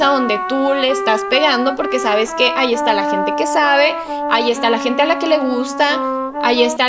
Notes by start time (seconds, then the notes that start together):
0.00 F#4
0.88 G4
1.32 F#4
1.80 G4
2.27 E4
2.72 D4
3.62 E4
4.06 D4
4.52 C#4
5.87 C4
6.33 D4
6.55 D#4